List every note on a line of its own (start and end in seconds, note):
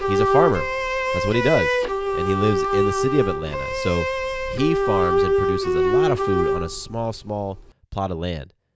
0.00 0.54 G4
0.54 1.32 C5
1.32 1.85 B4
1.87 3.48 G4
3.51 4.57 C5
4.57 5.62 G4
5.62 6.16 F#4
6.17 6.71 G4